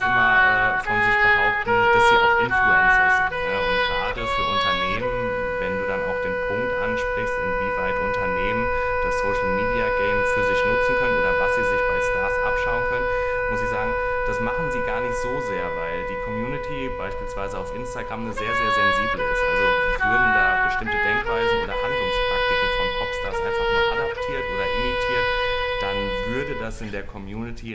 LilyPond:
\new Staff \with { instrumentName = "oboe" } { \time 4/4 \tempo 4 = 72 fis'4 gis'4 ais'4 fis'4 | b'4 cis''4 b'2~ | b'1~ | b'1~ |
b'1~ | b'2 cis''4 b'4 | fis'4 gis'8 ais'8 b'2 | ais'4 b'2. | }